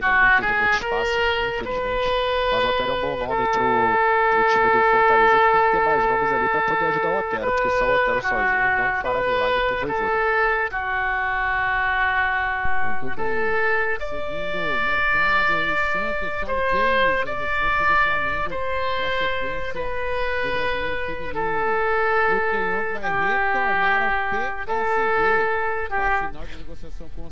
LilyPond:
\new Staff \with { instrumentName = "oboe" } { \time 4/4 \tempo 4 = 73 fis'8 gis'8 ais'4 b'2 | a'1~ | a'4 b'4 fis'4 b'4 | a'4 fis'2. |
a'4 d''2. | c''4 d''4. c''4. | b'2 a'2 | g'2 a'4. g'8 | }